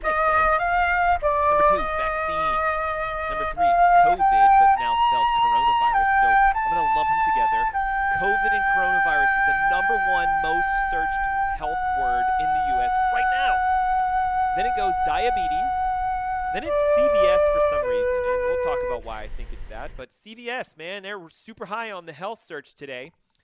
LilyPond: \new Staff \with { instrumentName = "flute" } { \time 4/4 \tempo 4 = 101 dis''4 f''4 d''4 dis''4~ | dis''2 f''4 g''4 | ais''2 g''4 a''4~ | a''4 g''2.~ |
g''2.~ g''8 fis''8~ | fis''1~ | fis''1 | d''2 b'2 | }